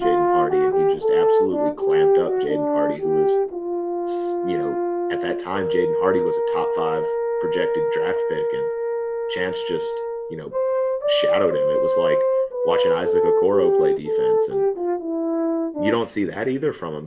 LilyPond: \new Staff \with { instrumentName = "horn" } { \time 4/4 \tempo 4 = 120 f'4 fis'8 g'8 a'4 d'8 g'8~ | g'8 fis'8 d'4 g'4 f'4~ | f'2. ais'4~ | ais'1~ |
ais'1~ | ais'4 c''4 d''4 c''4~ | c''4 b'4 a'4 g'4 | a'4 g'8 f'8 e'4. d'8 | }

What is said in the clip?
Jaden Hardy and he just absolutely clamped up Jaden Hardy who was you know at that time, Jaden Hardy was a top five projected draft pick, and Chance just, you know, shadowed him. It was like watching Isaac Okoro play defense, and you don't see that either from him.